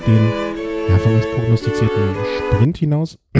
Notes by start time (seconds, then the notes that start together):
0.00 G#3 E4 B4 D5
0.55 A3 A4 C#5
1.60 D4 F#4 A4
1.87 C#4
2.12 B3 G#4 B4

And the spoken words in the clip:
den ja von uns prognostizierten Sprint hinaus.